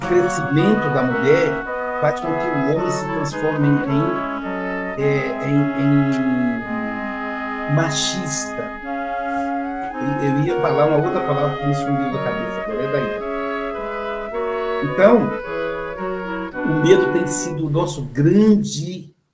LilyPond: <<
  \new Staff \with { instrumentName = "flute" } { \time 4/4 \tempo 4 = 109 cis''4 dis''4 e''4 dis''4 | e''4 dis''8 cis''8 b'4 cis''4 | dis''4. e''2~ e''8 | dis''1 |
f''4. fis''8 gis''4 fis''4~ | fis''4 f''4 dis''2 | e''2. dis''4 | cis''2 b'2 | }
  \new Staff \with { instrumentName = "oboe" } { \time 4/4 fis'1 | gis'4 a'4 gis'8 fis'8 e'4 | a'4 gis'2.~ | gis'1~ |
gis'2. cis''4 | dis''4. cis''4. c''4 | cis''4 b'4 cis''4. b'8~ | b'4 ais'4 fis'2 | }
  \new Staff \with { instrumentName = "clarinet" } { \time 4/4 ais4 b4 cis'4 b4~ | b4 fis'8 e'8 dis'4 cis'4~ | cis'4 c'4 cis'2 | c'1 |
cis'2 dis'4 ais'4 | gis'2 ais'4 gis'4~ | gis'2 fis'4. gis'16 a'16 | gis'4 fis'8 e'8 d'2 | }
  \new Staff \with { instrumentName = "bassoon" } { \time 4/4 fis4 b4 ais4 b4 | e4 fis4 gis4 a8 gis8 | fis4 gis4 cis2 | gis1 |
cis'2 c'4 ais4 | c'4 cis'4 fis4 gis4 | cis'4 gis4 ais4 b4 | e4 fis4 b,2 | }
>>